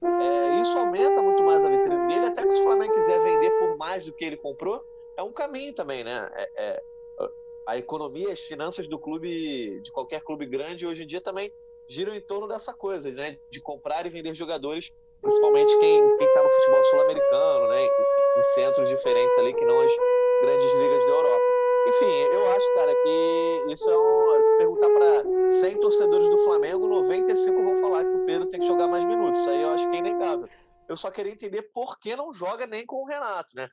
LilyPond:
\new Staff \with { instrumentName = "horn" } { \time 4/4 \tempo 4 = 63 f'4 g'4 f'8 g'8 a'4 | ais'1~ | ais'1~ | ais'1 |
gis'4 c''4 cis''2 | b'8 ais'8 b'2.~ | b'4 a'4 gis'8 fis'8 gis'4 | fis'2 f'2 | }